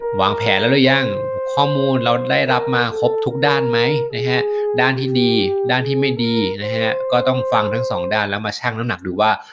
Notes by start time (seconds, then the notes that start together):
0.00 A#4
0.83 C5
2.45 A#4
2.89 A4
3.30 A#4
4.09 G#4
4.93 G4
5.75 G#4
6.16 A#4
6.60 C5